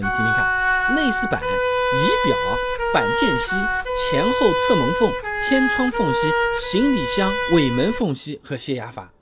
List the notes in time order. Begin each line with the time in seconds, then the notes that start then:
0.02 F#4
1.41 B4
2.78 A#4
3.47 F#4
3.85 B4
5.22 G#4
5.92 A#4
6.61 B4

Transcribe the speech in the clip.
你听听看啊，内饰板、仪表板间隙、前后侧门缝、天窗缝隙、行李箱尾门缝隙和泄压阀。